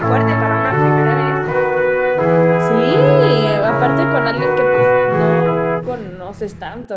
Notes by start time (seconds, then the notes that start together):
0.00 A2 C#4 E4 A4
0.71 D3 D4 F#4
1.09 C#4
1.46 D#3 B3 B4
2.17 E3 E4 G#4
2.91 D3
3.64 C#3 C#4 A#4
4.35 D#3 B3 F#4 B4
4.76 B2
5.11 E3 G#4
5.46 E4